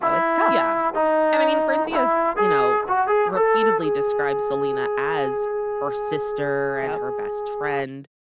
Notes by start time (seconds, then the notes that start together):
0.02 E4
0.94 D#4
1.94 E4
2.36 G#4
2.88 F#4
3.07 G#4
3.35 A4
3.81 G#4